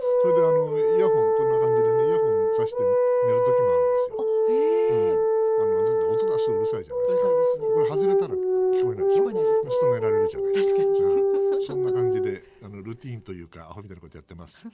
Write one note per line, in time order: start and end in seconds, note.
0.00 0.67 B4
0.67 2.71 A4
2.71 4.09 B4
4.10 6.86 A4
6.89 7.58 B4
7.59 7.91 A4
7.91 8.26 G4
8.28 8.95 F#4
8.95 9.29 G4
9.31 9.66 A4
9.66 9.98 B4
9.98 10.33 A4
10.33 11.70 G4
11.70 12.39 F#4